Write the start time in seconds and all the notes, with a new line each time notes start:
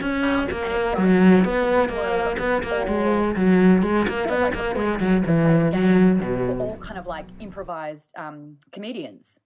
0.00 C#4
0.51 A#3
0.97 F#3
1.44 B3
1.88 A#3
2.39 B3
2.63 A#3
2.87 G#3
3.35 F#3
3.82 G#3
4.08 A#3
4.28 B3
4.54 A#3
4.75 G#3
4.99 F#3
5.26 E3
5.72 F#3
6.20 B2